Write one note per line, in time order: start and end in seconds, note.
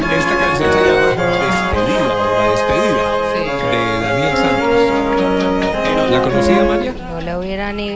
0.00 0.57 C#3
0.00 0.59 F4
0.00 0.86 C#5
0.00 0.58 G#5
0.57 1.15 D#3
0.57 1.15 F#4
0.57 1.17 F#5
0.87 1.15 C5
1.15 1.44 F3
1.15 4.00 G#4
1.15 1.74 C#5
1.15 1.74 F5
1.46 1.72 F#3
1.72 3.43 G#3
1.72 3.45 C5
1.72 3.44 D#5
3.44 4.02 C#3
3.44 4.02 C#5
3.44 5.16 F5
4.00 5.72 C#4
4.00 4.30 C#4
4.00 4.59 G#4
4.30 4.58 C4
4.59 4.87 A#3
4.59 5.72 A#4
4.87 5.16 G#3
5.16 5.71 F#3
5.16 6.28 D#5
5.71 6.28 G#3
5.71 6.30 C4
5.71 6.01 G#4
6.02 6.31 F#4
6.28 6.86 C#3
6.28 6.87 G#3
6.28 6.88 F4
6.28 6.85 C#5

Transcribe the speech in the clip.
Esta canción se llama Despedida o La Despedida Sí. de Daniel Santos. ¿La conocía Amalia? No la hubiera ni...